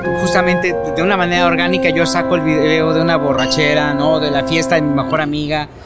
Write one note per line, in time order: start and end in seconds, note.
0.00 0.67 F3
0.00 1.97 F4
0.00 0.65 C5
0.00 0.66 G#5
0.65 1.31 A#3
0.65 1.30 C#5
0.65 5.17 G5
1.33 5.17 C4
1.33 5.17 C5
1.97 5.17 E4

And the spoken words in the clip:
justamente de una manera orgánica yo saco el video de una borrachera, ¿no? De la fiesta de mi mejor amiga